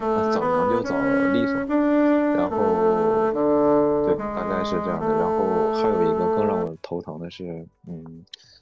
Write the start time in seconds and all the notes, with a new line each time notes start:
0.00 A3
0.39 B3
0.83 C#4
1.68 D4
2.50 A3
3.33 D3
4.17 G#3
4.99 A3